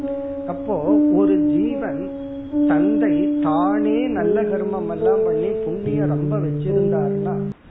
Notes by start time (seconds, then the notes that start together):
0.00 C#4
0.85 D4
1.67 C#4
2.51 D4
4.16 G#3
4.98 A3
5.85 D3
6.67 G3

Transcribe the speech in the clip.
அப்போ ஒரு ஜீவன் தந்தை தானே நல்ல கர்மம் எல்லாம் பண்ணி புண்ணியம் ரொம்ப வச்சிருந்தாருன்னா